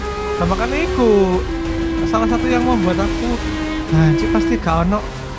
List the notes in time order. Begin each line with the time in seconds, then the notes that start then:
0.00 G#4
0.53 F#4
1.47 E4
3.37 D#4
3.87 E4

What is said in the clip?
Nah, makanya itu salah satu yang membuat aku anjir pasti gak ono